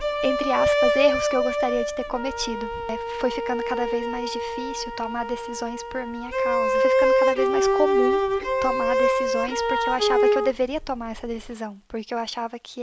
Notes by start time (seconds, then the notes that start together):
0.00 D5
2.11 A#4
6.31 C5
7.35 G4
8.43 C5
9.50 A#4
9.98 G#4